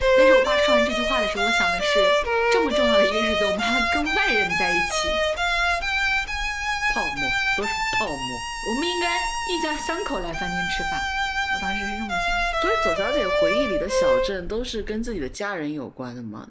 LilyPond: \new Staff \with { instrumentName = "violin" } { \time 4/4 \tempo 4 = 134 c''4 d''4 dis''4 f''4 | d''4 ais'4 d''4 dis''4 | f''4 g''4 gis''4 dis''4 | f''4 g''4 gis''2 |
g''4 a''4 ais''2~ | ais''2. g''4~ | g''2. f''4 | e''4 d''2 c''4 | }